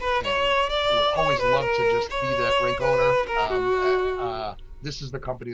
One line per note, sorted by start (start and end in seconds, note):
0.00 0.23 B4
0.23 0.69 C#5
0.69 1.16 D5
1.16 1.38 C#5
1.38 1.60 B4
1.60 2.06 A#4
2.10 2.79 C#5
2.79 3.26 B4
3.27 3.49 A#4
3.49 4.42 F#4